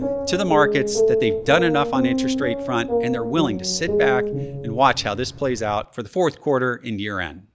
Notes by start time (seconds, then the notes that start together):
0.00 C#4
0.48 G#3
0.94 A3
1.48 A#3
1.93 C4
2.40 C#4
2.88 A#3
3.35 F#3
3.87 G#3
4.32 C#3